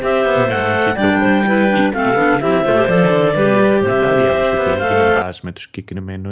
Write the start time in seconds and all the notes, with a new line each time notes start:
0.00 C4 G4 C5 E5
0.25 B3
0.48 A3 A4 F#5
0.95 G3 D4 D5 G5
1.20 C5
1.45 E4 B4
1.68 D4
1.93 A3 C4 A4 F5
2.14 B3 D4
2.40 C4 E4 G4 E5
2.62 A3 F4 C5
2.76 G4
2.87 F3 A4 D5
3.09 D3
3.34 G3 G4 B4
3.81 C3 C5 E5
4.32 C4
4.56 B3
4.78 A3 A4 F5